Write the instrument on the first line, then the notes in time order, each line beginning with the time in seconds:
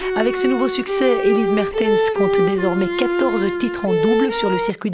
violin
0.00 F#4
0.86 G4
1.73 A4
2.14 G4
2.57 F4
3.86 A4
4.29 A#4